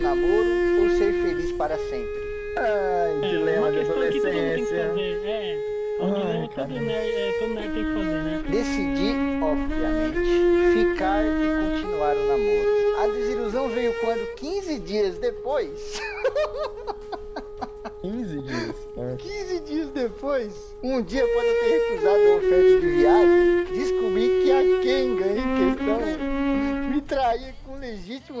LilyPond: \new Staff \with { instrumentName = "viola" } { \time 4/4 \tempo 4 = 71 f'2 gis'2~ | gis'1 | ais'4 dis'4 cis'4. dis'8 | f'4 dis'4 gis'2 |
ais'4 gis'2.~ | gis'1~ | gis'4 ais'4 gis'8 fis'8 f'4 | fis'2 c'8 cis'16 dis'16 cis'4 | }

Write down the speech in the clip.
namoro ou ser feliz para sempre? Ai, é, dilema uma de questão que todo mundo tem que adolescência. fazer. É. É um Ai, dilema que todo nerd, é, todo nerd tem que fazer, né? Decidi, obviamente, ficar e continuar o namoro. A desilusão veio quando 15 dias depois 15 dias. É. 15 dias depois, um dia após eu ter recusado a oferta de viagem, descobri que a Kenga em questão me traía com o legítimo